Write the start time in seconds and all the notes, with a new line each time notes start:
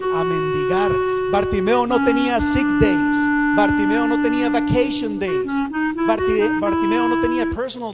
0.00 F#4
1.86 C#4
2.35 D4
5.24 F#4
5.44 C#4
5.70 D#4
5.94 E4
6.15 F#4
6.37 D#4
6.62 E4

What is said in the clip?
a mendigar. Bartimeo no tenía sick days. Bartimeo no tenía vacation days. Barti- Bartimeo no tenía personal